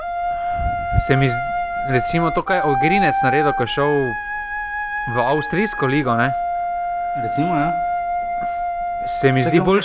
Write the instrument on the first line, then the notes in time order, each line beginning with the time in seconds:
flute
0.00 F5
2.45 G5
3.63 G#5
6.04 F5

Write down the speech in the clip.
se mi zdi recimo to, kar je Ogrinec naredil, ko je šel v Avstrijsko ligo. Ne? Recimo, ja. Se mi zdi bolj.